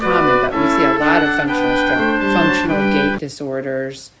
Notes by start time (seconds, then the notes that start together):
0.00 B3 F#4 B4 D5
0.50 C#4 E4 A4 E5
0.99 D4 F#5
1.46 B3 B4 G5
1.97 A3 C5
2.19 G3 A5
2.43 F#3
2.68 G3 B4 G5